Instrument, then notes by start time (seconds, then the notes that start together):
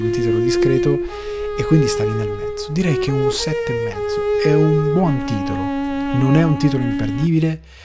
viola
0.00 F4
1.08 G#4
2.81 F#4
3.07 G#4
3.38 A#4
3.93 G#4
5.03 C#4